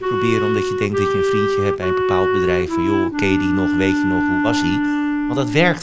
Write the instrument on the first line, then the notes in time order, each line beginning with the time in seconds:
clarinet
0.00 F#4
0.91 G4
1.78 F#4
2.66 E4
3.10 D4